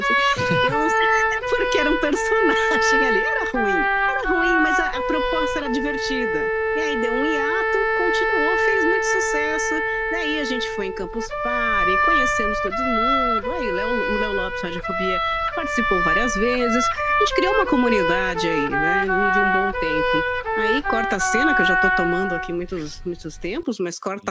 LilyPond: \new Staff \with { instrumentName = "oboe" } { \time 4/4 \tempo 4 = 85 cis''8 b'8 a'4 b'4 a'4~ | a'4 g'4 fis'4 b'4 | a'1~ | a'1 |
d''2 e''4 b'4~ | b'4 e''4 d''4. e''8 | d''8 c''8 b'4 a'8 g'8 fis'4 | b'4 a'8 g'8 fis'2 | }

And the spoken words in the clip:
Assim, eu não sei porque era um personagem ali. Era ruim. Era ruim, mas a, a proposta era divertida. E aí deu um hiato, continuou, fez muito sucesso. Daí a gente foi em Campus Party, conhecemos todo mundo. Aí o Léo, o Léo Lopes, Radiofobia, participou várias vezes. A gente criou uma comunidade aí, né, de um bom tempo. Aí corta a cena, que eu já tô tomando aqui muitos, muitos tempos, mas corta